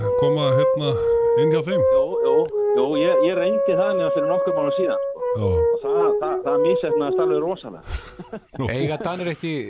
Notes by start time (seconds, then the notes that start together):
0.00 B4
0.39 C5
0.83 A#4
1.68 C5
2.10 A#4
2.49 G#4
2.91 C5
3.31 C#5
5.18 B4
5.41 A#4
5.81 G#4
6.22 F#4
6.43 B4
6.87 A#4
7.05 F#4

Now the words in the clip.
koma hérna inn hjá þeim? Jú, jú, jú, ég, ég reyndi það nefnir fyrir nokkur mánu síðan sko. Og það, það, það missefnaðist alveg rosalega. Nú, Eiga Danir ekki